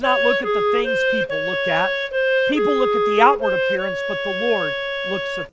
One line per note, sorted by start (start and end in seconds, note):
0.02 0.43 C#5
0.43 0.84 G#4
0.84 1.26 C5
1.28 2.11 C#5
2.11 2.54 C5
2.54 3.39 G#4
3.39 3.78 C5
3.78 5.47 C#5